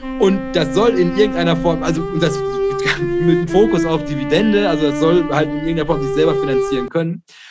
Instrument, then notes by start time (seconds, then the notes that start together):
viola
0.00 C4
1.97 G4
2.96 F4
3.48 E4
3.94 D4
5.90 G4